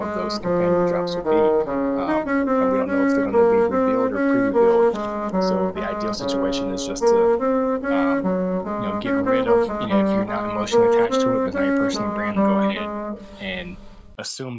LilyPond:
\new Staff \with { instrumentName = "bassoon" } { \time 4/4 \tempo 4 = 146 gis4 f2 dis4 | cis4 dis'8 cis'8 c'4 cis'4 | ais4 c'4 cis'4 ais4 | gis4 fis4 gis4 cis4~ |
cis4 ais4 c'4 cis'4 | fis4 gis4 cis'8 c'8 ais8 gis8 | g4 gis4 ais4 c'4 | cis'4 gis4 g4 gis4 | }